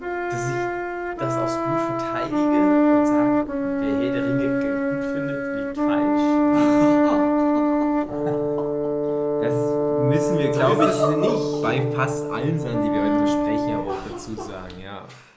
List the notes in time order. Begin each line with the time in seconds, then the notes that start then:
0.00 F4
1.16 E4
2.30 D4
3.46 C#4
5.75 D4
8.07 D3
12.71 D4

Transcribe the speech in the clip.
dass ich das aufs Blut verteidige und sage, wer Herr der Ringe gut findet, liegt falsch. Das müssen wir, glaube ich, nicht bei fast allen Sachen, die wir heute besprechen, aber auch dazu sagen, ja.